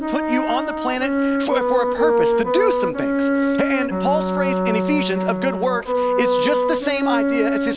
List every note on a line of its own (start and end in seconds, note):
0.00 0.97 D#4
0.99 1.47 C#4
1.47 1.96 B3
1.97 2.43 A#3
2.43 2.92 B3
2.92 3.89 C#4
3.90 5.83 F#3
5.84 6.80 B3
6.80 7.75 C#4